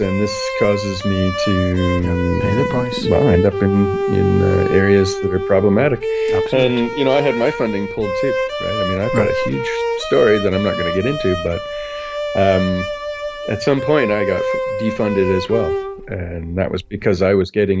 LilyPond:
\new Staff \with { instrumentName = "violin" } { \time 4/4 \tempo 4 = 120 c''2 d''4. c''8 | b'2 a'4 g'4~ | g'1 | a'4 ais'2. |
c''4 d''4 c''4 ais'4 | dis''4 d''4 dis''4 d''4~ | d''2.~ d''8 c''8~ | c''2 b'4 g'4 | }